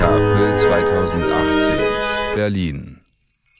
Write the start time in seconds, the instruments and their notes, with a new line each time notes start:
0.00 tuba G#2, cello B3, oboe D#4, violin G#4
0.60 tuba G#3
1.16 tuba G3, cello D#4, oboe A#4, violin D#5
1.75 tuba G#3, cello G#4, oboe B4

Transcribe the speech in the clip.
April 2018, Berlin.